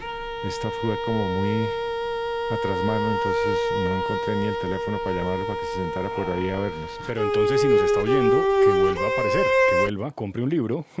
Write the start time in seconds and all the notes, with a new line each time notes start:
0.00 A#4
7.15 G#4
8.06 G4
8.96 C5